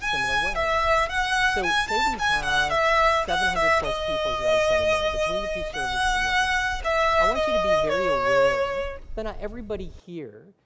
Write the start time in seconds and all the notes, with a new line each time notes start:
0.00 G#5
0.55 E5
1.09 F#5
1.63 G#5
1.87 A5
2.19 G#5
2.42 F#5
2.70 E5
3.28 F#5
3.55 E5
3.83 D#5
5.72 F#5
6.84 E5
7.34 D#5
7.89 C#5